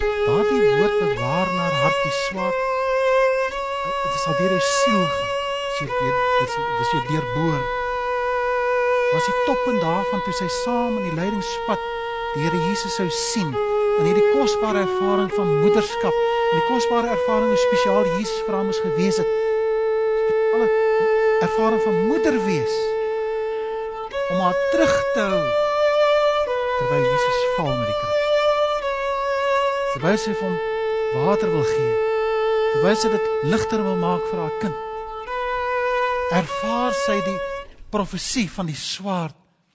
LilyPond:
\new Staff \with { instrumentName = "violin" } { \time 4/4 \tempo 4 = 51 gis'4 cis''4 c''4 cis''4~ | cis''4 b'8 ais'8 b'2~ | b'4. ais'2 gis'8~ | gis'8 fis'8 gis'8 ais'4 b'4 a'8~ |
a'1~ | a'8 cis''4 d''4 b'4 d''8~ | d''8 cis''4 a'2~ a'8~ | a'2 b'4 cis''4 | }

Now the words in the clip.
Daardie woord bewaar in haar hart, die swaard dit sal deur jou siel gaan. Dit is deur dit is dis jou deurboor. Was die toppunt daarvan toe sy saam in die lydingspad die Here Jesus sou sien in hierdie kosbare ervaring van moederskap en die kosbare ervaring hoe spesiaal Jesus vir haar moes gewees het. Die spesiale ervaring van moeder wees om haar terug te hou terwyl Jesus val met die kruis. Terwyl sy hom water wil gee. Terwyl sy dit ligter wil maak vir haar kind. Ervaar sy die profesie van die swaard